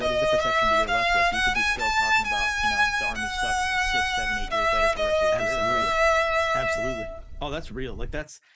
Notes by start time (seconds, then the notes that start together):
0.00 D#5
0.40 E5
0.87 F5
1.32 F#5
1.55 G#5
1.79 A5
2.24 G#5
3.15 F#5
4.50 E5
4.96 D#5
5.38 E5